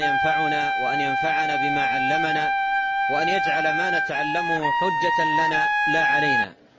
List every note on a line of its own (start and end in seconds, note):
0.00 4.12 G5
4.12 4.58 G#5
4.61 5.52 A#5
5.52 6.44 G#5